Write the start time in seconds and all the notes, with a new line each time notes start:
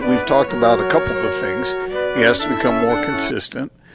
0.00 B3 D4 B4 D5
0.23 E4 C#5
0.48 F#3 F#4 A#4
1.89 B3 B4 D5
2.15 C#4
2.38 D4 E4 A4 E5
2.63 C#4
2.87 D4 F#5
3.10 C#4 E4